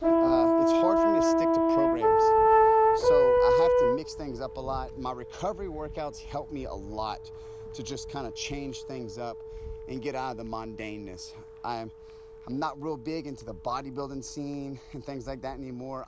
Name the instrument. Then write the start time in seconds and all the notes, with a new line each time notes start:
horn
0.01 E4
2.00 A4
3.02 B4
4.01 A4